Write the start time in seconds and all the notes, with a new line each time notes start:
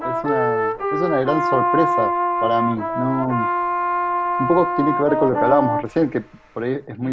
0.00 E4
0.24 A4
0.79 G4
1.25 F4
2.78 E4
3.29 F4
5.06 D#4
5.34 D4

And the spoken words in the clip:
Es una, es una gran sorpresa para mí. No, un poco tiene que ver con lo que hablábamos recién, que por ahí es muy